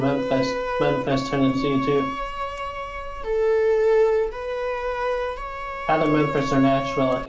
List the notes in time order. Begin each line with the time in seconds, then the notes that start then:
0.00 B4
1.10 C#5
3.23 A4
4.31 B4
5.36 C#5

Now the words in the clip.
Memphis, Memphis, Tennessee too. Either Memphis or Nashville, I